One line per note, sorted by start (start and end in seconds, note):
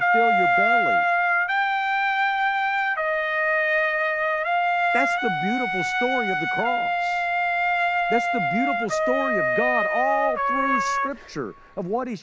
0.00 1.48 F5
1.48 2.96 G5
2.96 4.44 D#5
4.44 5.17 F5
5.17 6.64 F#5
6.64 8.86 F5
8.89 10.36 D#5
10.36 11.10 C#5